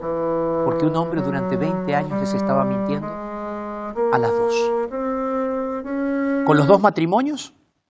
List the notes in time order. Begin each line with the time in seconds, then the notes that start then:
0.00 E3
1.15 F#3
2.08 G3
3.00 G#3
3.94 A#3
4.90 C4
5.83 C#4